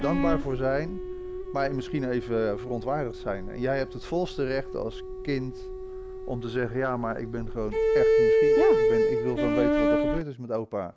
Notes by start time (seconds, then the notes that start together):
0.00 C#4
0.41 F#4
7.72 A4
9.35 D4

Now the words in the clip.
dankbaar voor zijn, maar misschien even verontwaardigd zijn. En jij hebt het volste recht als kind om te zeggen, ja, maar ik ben gewoon echt nieuwsgierig. Ja. Ik, ben, ik wil gewoon weten wat er gebeurd is met opa.